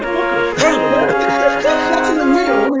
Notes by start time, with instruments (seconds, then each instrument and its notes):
0.00 cello A#3, saxophone F4, trumpet A#4, clarinet C#5
0.51 cello C4, trumpet G#4, clarinet D#5
0.60 saxophone D#4
1.07 saxophone C#4, cello C#4, clarinet F5
1.61 cello C4, saxophone D#4, clarinet F#5
2.14 cello C#4, saxophone F4, clarinet F5
2.43 saxophone G4, trumpet A#4